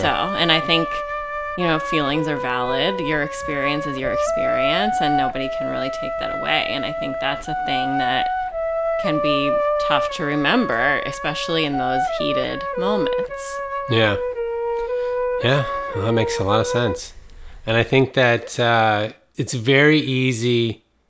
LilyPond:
\new Staff \with { instrumentName = "flute" } { \time 4/4 \tempo 4 = 113 d''2. cis''4 | b'2 cis''4. d''8 | e''4 fis''4 e''2~ | e''2 fis''2 |
e''4 d''2 cis''4~ | cis''2 fis''8. e''16 d''8 cis''8 | b'4 cis''4. b'8 ais'4 | b'4 cis''4 ais'4 b'4 | }